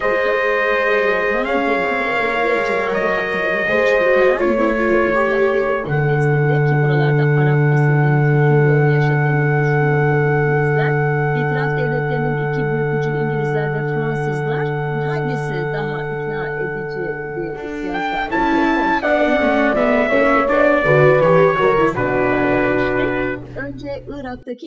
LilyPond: <<
  \new Staff \with { instrumentName = "trumpet" } { \time 4/4 \tempo 4 = 82 dis''2 f''2 | dis''2 cis''2 | fis''1~ | fis''1~ |
fis''1~ | fis''1~ | fis''8 g''8 a''4 fis''4 e''4 | d''4 cis''4 b'2 | }
  \new Staff \with { instrumentName = "horn" } { \time 4/4 c''2 cis''2~ | cis''4 c''4 cis''2 | a'1~ | a'1~ |
a'1~ | a'1~ | a'2 d''4. cis''8~ | cis''8 b'4 ais'8 fis'2 | }
  \new Staff \with { instrumentName = "viola" } { \time 4/4 gis'2. ais'4~ | ais'4 gis'8 fis'8 f'16 e'16 f'8 g'4 | d'1~ | d'1~ |
d'1~ | d'1~ | d'4 e'4 d'8 cis'8 b8 cis'8 | d'8 fis'8 g'8 fis'16 e'16 d'2 | }
  \new Staff \with { instrumentName = "double bass" } { \time 4/4 gis2 cis'8 c'8 ais8 gis8 | fis4 gis4 a2 | d1~ | d1~ |
d1~ | d1 | d'4 cis'4 b8 a8 gis8 ais8 | b8 d8 e8 fis8 b,2 | }
>>